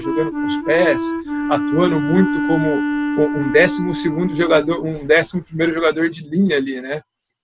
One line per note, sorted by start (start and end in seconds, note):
0.00 0.31 E4
0.31 0.61 D4
0.61 1.22 E4
1.24 4.91 D4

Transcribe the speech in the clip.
jogando com os pés, atuando muito como um décimo segundo jogador, um décimo primeiro jogador de linha ali, né?